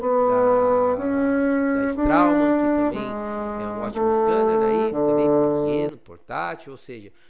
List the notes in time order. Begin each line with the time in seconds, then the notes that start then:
0.00 B3
0.97 C#4
1.95 D4
2.93 G#3
3.93 A3
4.91 D3